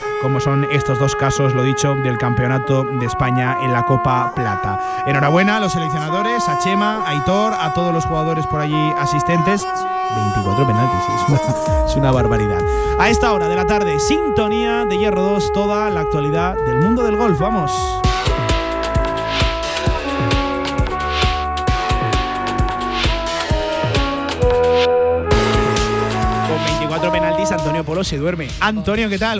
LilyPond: \new Staff \with { instrumentName = "trombone" } { \time 4/4 \tempo 4 = 69 gis'2.~ gis'8 fis'8 | f'4 fis'2 f'4 | fis'2 f'4 fis'4 | f'4 dis'4 gis'2~ |
gis'2. a'8 gis'8 | fis'4 e'2 cis'4 | fis'2~ fis'8 e'8 dis'8 cis'8 | b4 gis'4 fis'8 e'8 dis'4 | }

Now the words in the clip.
como son estos dos casos, lo dicho, del campeonato de España en la Copa Plata. Enhorabuena a los seleccionadores, a Chema, a Aitor, a todos los jugadores por allí asistentes. 24 penaltis, es una, es una barbaridad. A esta hora de la tarde, sintonía de Hierro 2, toda la actualidad del mundo del golf. Vamos. Con 24 penaltis, Antonio Polo se duerme. Antonio, ¿qué tal?